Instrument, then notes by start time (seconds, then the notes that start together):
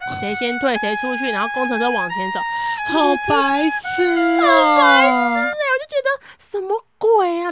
trumpet
0.00 F#5
0.73 G#5
2.09 A#5
2.76 G#5
3.83 F#5
4.16 F5